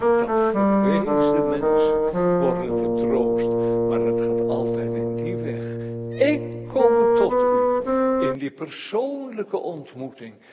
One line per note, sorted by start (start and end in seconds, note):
0.00 0.26 A#3
0.26 0.53 A3
0.53 1.04 G3
1.04 1.57 D3
1.60 2.12 D#3
2.12 2.65 F3
2.65 6.77 A#2
6.77 7.27 A#3
7.27 7.81 B3
7.85 8.35 C4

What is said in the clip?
Dat verweesde mensen worden vertroost. Maar het gaat altijd in die weg. Ik kom tot u. In die persoonlijke ontmoeting